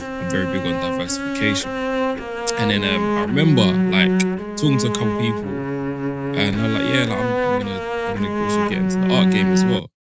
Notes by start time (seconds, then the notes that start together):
0.00 C4
1.07 C#4
1.62 C4
2.18 A#3
2.73 G#3
3.28 F#3
4.37 G#3
5.43 C#3
6.55 C#4
7.07 B3
7.61 A#3
8.17 G#3
8.71 F#3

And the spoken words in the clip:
I'm very big on diversification. And then um, I remember like talking to a couple people, and I'm like, yeah, like, I'm, I'm gonna, I'm gonna also get into the art game as well.